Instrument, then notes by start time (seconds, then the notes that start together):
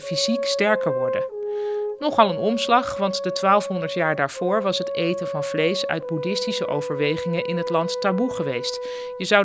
horn
0.00 C#5
0.65 C5
1.29 G#4
1.98 C#5
4.34 C5
4.67 C#5
5.99 B4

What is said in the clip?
fysiek sterker worden. Nogal een omslag, want de 1200 jaar daarvoor was het eten van vlees uit boeddhistische overwegingen in het land taboe geweest. Je zou